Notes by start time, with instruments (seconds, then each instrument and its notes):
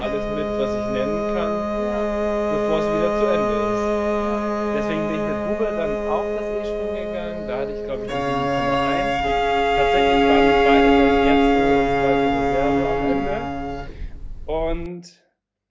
0.00 cello G#3, viola G#4, violin C5 D#5
8.07 cello C#3, violin C#5 F5
9.21 viola C#4, cello C#4, violin G#4
11.54 cello C#3